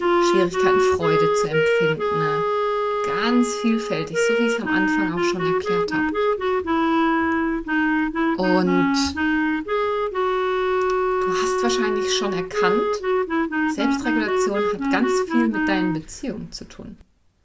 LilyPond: \new Staff \with { instrumentName = "clarinet" } { \time 4/4 \tempo 4 = 120 f'4 fis'4 gis'4 ais'4 | gis'1~ | gis'16 ais'4 dis'4 f'8 fis'8 gis'8 dis'16~ | dis'16 gis'8 fis'8 e'2 dis'8.~ |
dis'16 e'8 dis'8 cis'4 dis'4 gis'8.~ | gis'16 fis'2.~ fis'8.~ | fis'4 gis'4 fis'8 e'8 dis'8 cis'8 | dis'8 fis'8 gis'8 cis'8 fis'8 e'8 dis'4 | }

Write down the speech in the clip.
Schwierigkeiten, Freude zu empfinden. Ganz vielfältig, so wie ich es am Anfang auch schon erklärt habe. Und du hast wahrscheinlich schon erkannt, Selbstregulation hat ganz viel mit deinen Beziehungen zu tun.